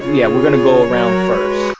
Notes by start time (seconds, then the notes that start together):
0.00 C#3 F4 G#4 C#5
0.87 F#3 F#4 A#4
1.32 G#3 B4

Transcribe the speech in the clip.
Yeah, we're gonna go around first.